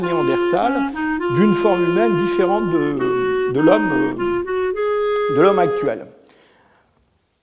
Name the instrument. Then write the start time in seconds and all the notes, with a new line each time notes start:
clarinet
0.00 F4
0.60 C#4
0.93 D#4
1.18 F4
2.97 F#4
3.54 D#4
4.16 F4
4.44 F#4
4.73 G#4